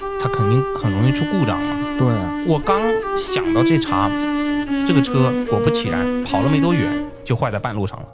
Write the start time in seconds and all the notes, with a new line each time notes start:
0.00 G4
0.81 D4
2.64 A4
3.02 G4
3.27 F#4
3.43 E4
3.86 D4
4.66 C#4
5.05 B3
5.46 A#3
5.84 B3
6.29 C#4
6.68 D4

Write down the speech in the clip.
它肯定很容易出故障嘛。对啊，我刚想到这茬，这个车果不其然，跑了没多远就坏在半路上了。